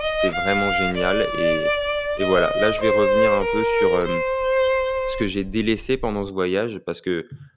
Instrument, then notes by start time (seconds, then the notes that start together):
violin
0.00 D#5
0.31 F5
0.94 D5
2.18 D#5
2.80 C5
3.40 A#4
4.04 C5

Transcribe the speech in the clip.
C'était vraiment génial et et voilà. Là, je vais revenir un peu sur, ce que j'ai délaissé pendant ce voyage parce que,